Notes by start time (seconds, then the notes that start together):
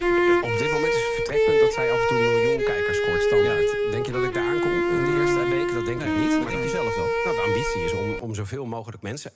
0.01 F4
0.43 A#4
1.32 A4
1.72 A#4
2.58 G#4
4.12 F#4
4.32 F4
6.03 D#4
6.47 A#4